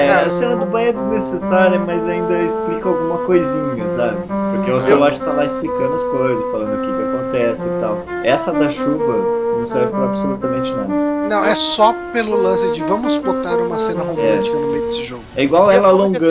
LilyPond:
\new Staff \with { instrumentName = "bassoon" } { \time 4/4 \tempo 4 = 127 f2 c4 g4 | a2 b4 c'4 | f4 g4 c4 c'4 | b2 c'2 |
f4 f'8 e'8 d'8 c'8 ais4~ | ais8 a8 g4 c'4 d'4 | dis'4 f'4 ais4 dis'8 d'8 | c'8 ais8 a8 f8 ais2 | }